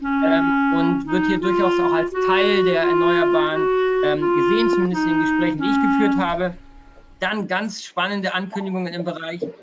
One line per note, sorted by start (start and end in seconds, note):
0.00 1.04 C#4
1.04 1.39 D#4
1.40 2.09 F4
2.11 2.79 F#4
2.79 3.49 F4
3.51 4.18 F#4
4.18 4.87 F4
4.91 5.56 D#4
5.56 6.26 C#4